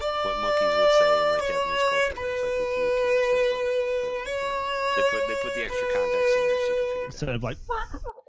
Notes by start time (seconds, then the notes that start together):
0.00 D5
1.40 C#5
2.16 B4
4.25 C#5
5.69 B4